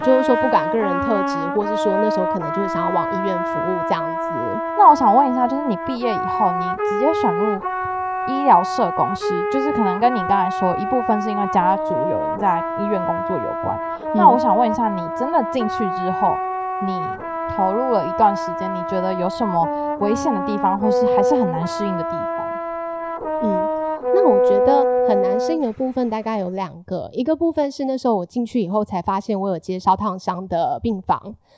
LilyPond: \new Staff \with { instrumentName = "trombone" } { \time 4/4 \tempo 4 = 75 dis'4 cis'4 dis'4 e'4~ | e'2.~ e'8 fis'8~ | fis'8 gis'4 fis'2 gis'8~ | gis'8 fis'2 dis'4 e'8~ |
e'4. dis'4 e'4 fis'8~ | fis'4. e'2~ e'8~ | e'8 d'8 cis'4 b4 e'4~ | e'4 dis'4 b2 | }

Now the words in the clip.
就是说，不管个人特质，或是说那时候可能就是想要往医院服务这样子。那我想问一下，就是你毕业以后，你直接选入医疗社公司，就是可能跟你刚才说一部分是因为家族有人在医院工作有关。那我想问一下，你真的进去之后？你投入了一段时间，你觉得有什么危险的地方，或是还是很难适应的地方？嗯，那我觉得很难适应的部分大概有两个，一个部分是那时候我进去以后才发现我有接烧烫伤的病房，